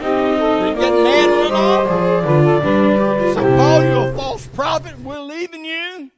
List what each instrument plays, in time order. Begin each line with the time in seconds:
0.00 double bass C4, viola D#4, saxophone G4, clarinet D#5
0.37 saxophone A4
0.74 double bass A#3, viola F4, saxophone A#4, clarinet D5
1.15 double bass G#3
1.48 double bass G3, viola G4, saxophone C5, clarinet D#5
1.86 double bass F3, viola G#4, clarinet D5
2.24 double bass D3, viola F4, saxophone B4
2.42 saxophone A4
2.61 double bass G3, viola D4, saxophone B4
2.98 viola G4
3.19 viola F4
3.36 double bass C3, viola E4, saxophone G4, clarinet C5